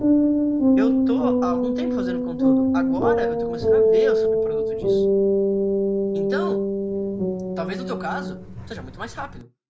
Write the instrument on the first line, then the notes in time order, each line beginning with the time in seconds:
tuba
0.00 D4
0.59 C4
1.18 B3
2.38 C4
3.01 A#3
3.61 A3
4.82 G3
7.18 F#3